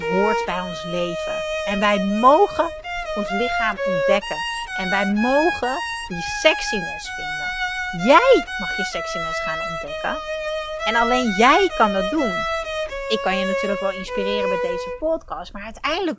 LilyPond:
\new Staff \with { instrumentName = "violin" } { \time 4/4 \tempo 4 = 128 ais'4 dis''2.~ | dis''2 f''8 dis''8 f''4 | cis''4 ais''4 fis''4 gis''4 | ais''4 gis''2 fis''4~ |
fis''4 f''4 fis''4 e''4~ | e''4 dis''2 e''4 | fis''4 dis''4 e''4 dis''8 cis''8~ | cis''2 b'2 | }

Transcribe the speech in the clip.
hoort bij ons leven. En wij mogen ons lichaam ontdekken. En wij mogen die sexiness vinden. Jij mag je sexiness gaan ontdekken. En alleen jij kan dat doen. Ik kan je natuurlijk wel inspireren met deze podcast, maar uiteindelijk